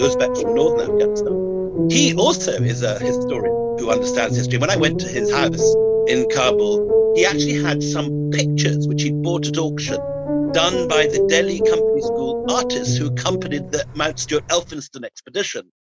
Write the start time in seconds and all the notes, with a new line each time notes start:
0.00 B3
0.43 A#3
0.86 G#3
1.27 F#3
1.75 E3
2.14 F#3
2.57 B2
3.00 B3
3.41 A#3
3.87 B3
4.29 B2
4.75 E3
4.93 F#3
5.14 G#3
5.35 E3
5.58 A3
6.44 G#3
6.88 A3
7.29 D3
9.87 C#4
10.25 D4
10.48 C#4
10.71 B3
10.91 A3
11.14 G3
11.59 A3
12.02 A#3
12.43 B3
12.86 B2
13.26 F#3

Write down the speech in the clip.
the Uzbeks from northern Afghanistan. He also is a historian who understands history. When I went to his house in Kabul, he actually had some pictures which he'd bought at auction done by the Delhi Company School artists who accompanied the Mountstuart Elphinstone expedition